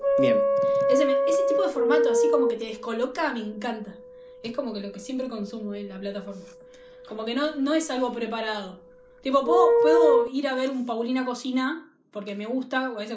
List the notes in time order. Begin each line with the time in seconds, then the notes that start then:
0.00 C#5
1.74 A#4
2.59 B4
9.45 A#4